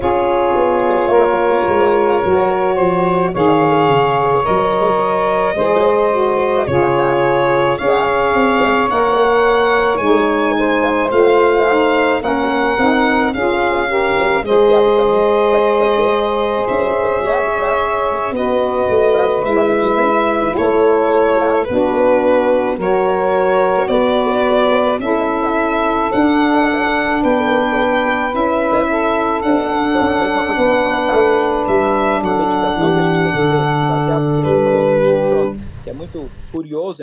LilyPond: <<
  \new Staff \with { instrumentName = "violin" } { \time 4/4 \tempo 4 = 54 cis''2. f''4 | dis''2 cis''4 f''4 | fis''4 gis''4 f''4 fis''4 | f''4 dis''2 e''4~ |
e''8 dis''4 e''4 cis''4 b'8~ | b'8 cis''4 d''4 e''4 fis''8~ | fis''8 g''4 e''4 fis''4.~ | fis''8 e''8 fis''2 b'4 | }
  \new Staff \with { instrumentName = "saxophone" } { \time 4/4 gis'4 ais'4. c''8 cis''4~ | cis''4 c''4 gis'4 cis''4~ | cis''4. c''4. ais'4 | gis'8 ais'8 c''2~ c''8 cis''8~ |
cis''8 b'2 a'4 fis'8~ | fis'8 ais'4 b'4 a'4.~ | a'8 b'4. a'4. b'8~ | b'4 a'8 g'8 a'4. g'8 | }
  \new Staff \with { instrumentName = "saxophone" } { \time 4/4 f'2 fis'4 gis'4 | ais'4 gis'8 fis'8 f'4 gis'4 | ais'4 dis'4 f'8 dis'8 cis'8 dis'8 | f'8 g'8 gis'2.~ |
gis'8 fis'4 e'2 d'8~ | d'8 fis'2 e'4 d'8~ | d'4. e'4 d'4.~ | d'1 | }
  \new Staff \with { instrumentName = "tuba" } { \time 4/4 cis'8 b8 ais8 gis8 fis8 f8 dis8 cis8 | fis4 gis4 cis4 cis'8 c'8 | ais4 gis4 a4 ais8 c'8 | cis'4 gis2 cis'4~ |
cis'8 b8 a8 gis4 a4 b8~ | b8 fis4 b4 cis'4 d'8~ | d'8 b4 cis'4 d'8 cis'8 b8 | a8 g8 fis8 e8 d4 g4 | }
>>